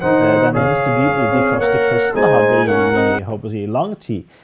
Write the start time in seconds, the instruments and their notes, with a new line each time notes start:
0.00 tuba D#3, trombone D#4, horn C5, trumpet F#5
0.52 tuba C#3, trombone G#4, horn C#5, trumpet F5
1.06 tuba C#4
1.31 tuba C4
1.58 tuba A#3, trombone A#4, trumpet F#5
2.14 tuba G#3, trombone D#4, horn C5, trumpet G#5
2.65 tuba A#3, trombone C#4, horn A#4, trumpet F#5
2.93 tuba C4, trombone D#4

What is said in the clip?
Den eneste bibelen de første kristne hadde i, i, lang tid,